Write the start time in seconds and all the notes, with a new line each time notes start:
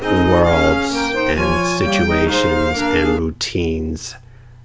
0.00 C4 D#4 G#4 D#5
0.44 C#4 F5
0.90 A#3 A#4 G5
1.12 D#4 C5
1.35 F3 F4 C#5 G#5
1.80 G3 A#3 G5
2.05 D#4 D#5
2.28 G#3 C5 F5
2.72 A#3 D4 A#4
2.99 G#4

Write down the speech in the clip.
worlds and situations and routines